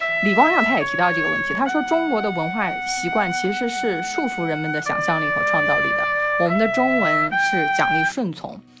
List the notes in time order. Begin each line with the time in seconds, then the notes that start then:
0.00 E5
0.80 C#5
1.65 F#5
4.85 D5
6.48 E5
7.30 G5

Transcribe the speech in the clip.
李光耀他也提到这个问题，他说中国的文化习惯其实是束缚人们的想象力和创造力的。我们的中文是奖励顺从，